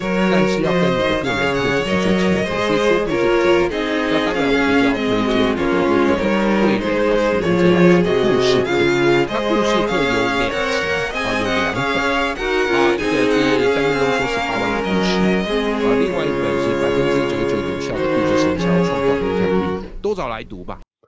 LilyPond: <<
  \new Staff \with { instrumentName = "violin" } { \time 4/4 \tempo 4 = 97 cis''4 dis''4 f''8 fis''8 dis''4~ | dis''4 cis''4 dis''4 f''4 | dis''4 cis''2 c''4 | cis''4 dis''4 f''4 dis''4 |
f''4 fis''4 gis''8 fis''8 f''4 | fis''4 gis''8 fis''8 f''2 | dis''4. cis''2~ cis''8~ | cis''4 c''4 cis''4 ais'4 | }
  \new Staff \with { instrumentName = "violin" } { \time 4/4 ais'4 c''4 cis''2 | c''4 ais'4 gis'2~ | gis'8 fis'8 f'4 ais'4 gis'4~ | gis'2. c''4 |
cis''2 dis''4 cis''4 | ais'4 gis'2 ais'4~ | ais'4 gis'4 f'2~ | f'4 fis'4 gis'4. fis'8 | }
  \new Staff \with { instrumentName = "viola" } { \time 4/4 fis'2 gis'4 ais'4 | gis'4 f'4 dis'4 cis'4 | c'4 cis'4 dis'2 | f'4 fis'4 f'4 gis'4~ |
gis'4 ais'4 gis'2 | fis'8 f'8 dis'4 cis'2~ | cis'4 c'4 gis2~ | gis4 dis'4 cis'2 | }
  \new Staff \with { instrumentName = "cello" } { \time 4/4 fis4 f8 dis8 cis4 fis4 | gis4 ais4 c'4 cis'4 | gis4 ais8 gis8 g4 gis4 | f4 c4 cis4 gis4 |
cis'4 c'8 ais8 c'4 cis'4 | dis'8 cis'8 c'4 cis'8 c'8 ais8 gis8 | fis4 gis4 cis2~ | cis4 dis4 f8 cis8 fis4 | }
>>